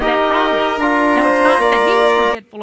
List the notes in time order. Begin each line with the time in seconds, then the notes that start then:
0.00 D#4 G4 A#4 D#5
0.77 D4 F4 A#5
1.22 C5
1.58 A#3 D5